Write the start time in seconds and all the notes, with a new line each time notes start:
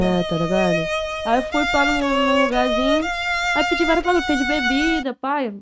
0.01 D#5
1.51 F5
2.01 C#5
2.52 D#5
3.01 F5
4.04 F#5